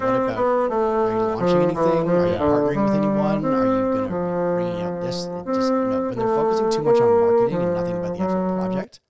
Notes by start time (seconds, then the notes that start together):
0.00 C4
0.35 B3
0.69 A3
1.39 F3
1.74 E3
2.05 F3
2.37 D3
2.74 G3
3.41 C4
4.08 F3
5.45 C4
6.15 A3
6.83 A#3
7.50 F3
8.17 F#3